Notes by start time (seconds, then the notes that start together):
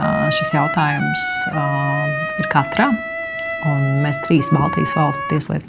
0.00 D#5
0.50 E5
0.77 G#5
0.99 F#5
1.52 D#5
2.56 E5
4.38 C#5